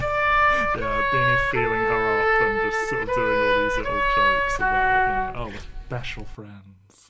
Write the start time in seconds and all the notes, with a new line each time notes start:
0.00 D5
0.80 C#5
1.54 A4
3.07 B4
3.84 C#5
4.59 F#4